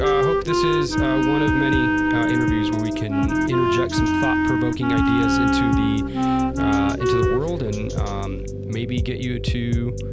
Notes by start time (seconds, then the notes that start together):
0.00 G4
0.45 F4
0.88 D#4
3.07 C#4
3.26 D#4
3.49 F4
3.88 D#4
4.78 C#4
6.11 C4
6.52 C#4
6.96 F#4